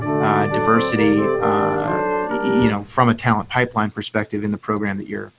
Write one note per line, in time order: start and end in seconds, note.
0.00 0.45 D3
0.00 0.49 A3
0.00 0.49 F#4
0.00 1.82 D5
0.49 0.95 F#3
0.49 0.71 D4
0.49 0.95 A4
0.72 0.94 C4
0.95 1.17 G3
0.95 1.15 A#3
0.95 1.86 G4
1.15 1.39 A3
1.15 1.38 C4
1.39 1.85 A#3
1.39 2.75 D4
1.86 2.29 F#3
1.86 2.30 A4
1.86 2.29 C5
2.29 2.75 G3
2.29 2.75 G4
2.29 2.75 A#4